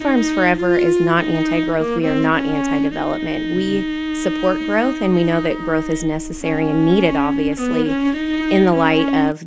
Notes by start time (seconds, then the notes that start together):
0.00 D#4
0.57 F4
1.17 D#4
1.79 A#3
2.02 C4
2.33 C#4
2.91 D#4
6.41 C#4
7.57 B3
7.85 C#4
8.13 D#4
8.73 C#4